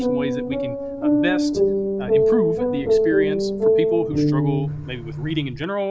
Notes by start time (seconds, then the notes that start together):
0.00 B3
0.50 C#4
1.01 D4
1.54 G3
2.07 A3
2.57 B3
2.85 A3
3.11 G3
3.59 A3
4.12 D3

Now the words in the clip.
some ways that we can uh, best uh, improve the experience for people who struggle maybe with reading in general